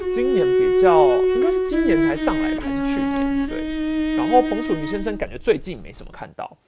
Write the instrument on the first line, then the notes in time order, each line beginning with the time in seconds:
viola
0.00 F#4
1.72 E4
2.15 D#4
2.62 C#4
3.47 D#4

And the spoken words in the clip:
今年比较，应该是今年才上来吧，还是去年？对。然后彭楚云先生感觉最近没什么看到。